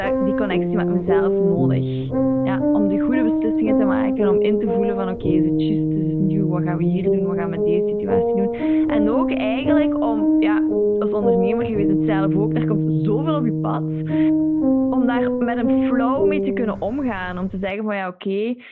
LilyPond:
\new Staff \with { instrumentName = "tuba" } { \time 4/4 \tempo 4 = 115 c'4 f4 g4 c4 | c'4 d'4 dis'4 c'4 | gis4 ais4 dis2~ | dis4 f8 g4 gis4 ais8~ |
ais8 dis'8 d'8 c'4 d'4 dis'8~ | dis'8 gis4 ais4 dis4.~ | dis2. dis'4 | c'4 b4 c'4 g4 | }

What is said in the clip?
die connectie met mezelf nodig. Ja, om de goede beslissingen te maken, om in te voelen van oké, is het juist, is het nieuw, wat gaan we hier doen, wat gaan we met deze situatie doen. En ook eigenlijk om, ja, als ondernemer, je weet het zelf ook, er komt zoveel op je pad, om daar met een flow mee te kunnen omgaan. Om te zeggen van ja, oké,